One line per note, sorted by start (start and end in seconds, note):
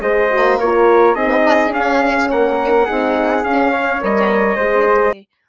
0.00 0.57 G#3
0.00 0.29 G#4
0.00 0.58 C5
0.00 0.58 D#5
0.30 0.59 F#4
0.58 1.14 A#3
0.58 1.15 F4
0.58 1.15 A#4
0.58 1.15 C#5
1.14 1.70 C4
1.14 1.72 D#4
1.14 2.29 G#4
1.14 1.72 D#5
1.70 2.27 C#4
1.70 2.87 C#4
1.70 2.30 F5
2.30 2.88 A#3
2.30 2.84 A#4
2.30 3.44 F#5
2.84 3.44 D#4
2.84 3.70 G#4
2.91 3.44 C4
3.44 4.01 C#4
3.44 4.00 C#4
3.44 4.01 F5
3.71 4.56 C#5
4.00 4.56 G3
4.00 4.57 A#4
4.00 5.13 D#5
4.56 5.13 G#3
4.56 5.13 G#4
4.56 5.13 C5